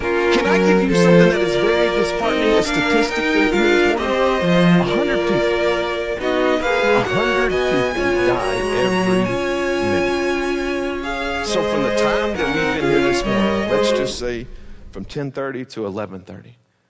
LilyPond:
<<
  \new Staff \with { instrumentName = "violin" } { \time 4/4 \tempo 4 = 136 ais'2 c''4 d''4~ | d''4 dis''4 f''4 g''4 | f''4 dis''2 d''4~ | d''2 dis''4 f''4 |
fis''4 gis''2 ais''4~ | ais''4 gis''2.~ | gis''4 f''4 dis''2 | fis''4 f''4 dis''2 | }
  \new Staff \with { instrumentName = "violin" } { \time 4/4 f'4 ais'4 a'4 ais'4~ | ais'4. a'8 ais'2~ | ais'4 c''2 ais'4~ | ais'2 fis'4 b'4 |
cis''4 dis''4 cis''2~ | cis''1~ | cis''2 c''2 | ais'4 gis'8 cis''4. c''4 | }
  \new Staff \with { instrumentName = "viola" } { \time 4/4 cis'2 f'2~ | f'4 dis'4 d'4 dis'4 | f'4 g'4 f'2~ | f'2 dis'4 gis'4 |
fis'2 f'4 fis'4~ | fis'4 f'2.~ | f'4 gis'2. | cis'8 dis'8 f'4 ais'4 gis'8 fis'8 | }
  \new Staff \with { instrumentName = "cello" } { \time 4/4 ais4 fis4 f4 ais4~ | ais4 c'4 ais4 dis'4 | d'4 c'4 f4 ais4~ | ais2 b4 ais8 gis8 |
ais4 b4 cis'8 b8 ais8 gis8 | fis4 cis'2.~ | cis'2 gis2 | ais8 c'8 cis'4 g4 gis4 | }
>>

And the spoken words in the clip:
Can I give you something that is very disheartening, a statistic here this morning? A hundred people a hundred people die every minute. So from the time that we've been here this morning, let's just say from 10:30 to 11:30